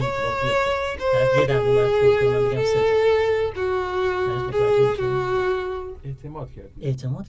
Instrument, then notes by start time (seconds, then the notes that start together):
violin
0.00 C#5
0.99 C5
1.47 G#4
2.56 A4
3.56 F#4
4.52 G#4
4.98 F#4